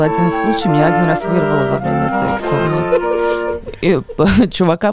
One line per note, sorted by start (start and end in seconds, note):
0.00 0.61 A3
0.00 0.63 E4
0.00 0.60 C#5
0.00 0.30 A5
0.31 0.60 G5
0.60 1.22 D4
0.60 1.20 F4
0.60 1.19 A4
0.60 1.19 F5
1.19 1.81 G3
1.19 1.80 G4
1.19 1.79 A#4
1.19 1.79 E5
1.79 2.10 F3
1.79 2.39 C4
1.79 2.11 A4
1.79 2.38 F5
2.10 2.40 G3
2.10 2.41 A#4
2.38 2.68 A3
2.38 3.58 F4
2.38 2.70 C5
2.38 2.97 D#5
2.68 2.98 F3
2.68 2.99 A4
2.99 3.59 A#3
2.99 3.59 A#4
2.99 3.61 D5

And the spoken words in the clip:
один случай, меня один раз вырвало во время секса. да. И п- чувака